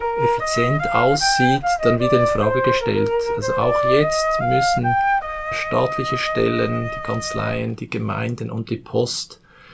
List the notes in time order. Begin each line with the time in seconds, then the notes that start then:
0.00 A#4
0.39 D#5
0.79 F5
1.19 G5
1.62 F5
1.78 D#5
1.99 D5
2.40 C5
2.80 A#4
3.41 C5
3.60 D5
4.00 D#5
4.40 F5
4.83 G5
5.21 D#5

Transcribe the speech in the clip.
effizient aussieht, dann wieder in Frage gestellt. Also auch jetzt müssen staatliche Stellen, die Kanzleien, die Gemeinden und die Post,